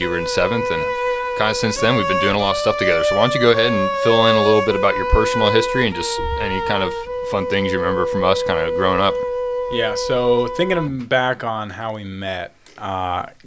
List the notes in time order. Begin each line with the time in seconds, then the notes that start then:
0.00 B4
1.75 C#5
2.39 D5
3.52 C#5
4.68 B4
5.90 A#4
7.05 B4